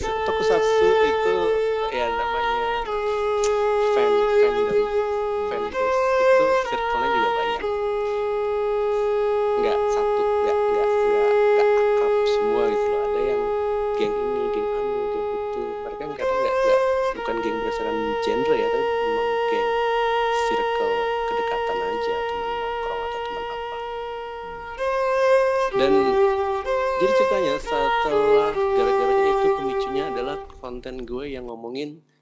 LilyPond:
\new Staff \with { instrumentName = "violin" } { \time 4/4 \tempo 4 = 63 a'2 ais'4 gis'4~ | gis'2 c''4 ais'4 | gis'1~ | gis'1~ |
gis'4 c''4 ais'2~ | ais'1~ | ais'2 c''4 g'4 | c''4 ais'8 gis'8 g'2 | }